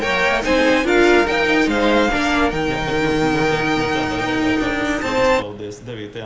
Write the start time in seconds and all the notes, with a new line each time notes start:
0.00 A#3 A#4 C#5 G5
0.42 C4 D#4 C5 G#5
0.84 D4 F4 A#4 F5
1.26 D#4 G5
1.66 G#3 C5 F5
2.09 A#3 D4 A#4
2.50 D#3 D#4 G5
4.18 D#4
4.59 D4
5.00 C4 C5 A5